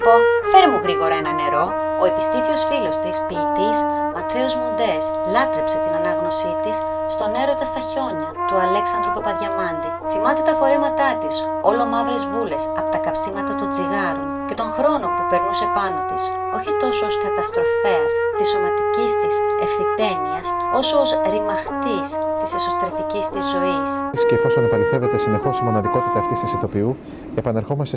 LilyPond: \new Staff \with { instrumentName = "trombone" } { \time 4/4 \tempo 4 = 72 ais'8 gis'8 g'8 f'8 dis'2 | d'4 dis'2.~ | dis'2 f'4 e'4 | dis'2 cis'4 dis'4 |
cis'4. dis'8 f'4 fis'4 | gis'4 ais'4 gis'2 | fis'8 f'8 dis'4 cis'8 dis'8 f'8 dis'8 | cis'4 ais'4 gis'8 fis'8 f'4 | }